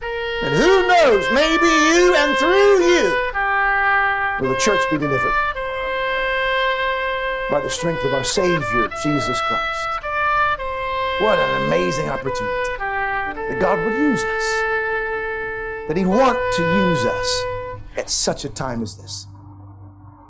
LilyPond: \new Staff \with { instrumentName = "oboe" } { \time 4/4 \tempo 4 = 108 ais'2 c''8 d''4 c''8~ | c''4 b'4 g'2 | c''4 d''4 c''2~ | c''2 b'4 c''8 d''8 |
e''2 d''4 c''4~ | c''2 b'4 g'4 | a'1~ | a'4 b'2. | }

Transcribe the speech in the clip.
And who knows, maybe you and through you will the church be delivered by the strength of our Savior, Jesus Christ. What an amazing opportunity that God would use us, that He'd want to use us at such a time as this.